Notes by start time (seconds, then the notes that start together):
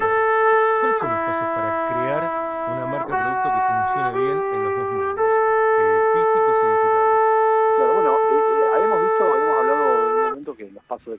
0.00 A4
1.01 E4
3.11 F#4
4.13 G4
5.17 A4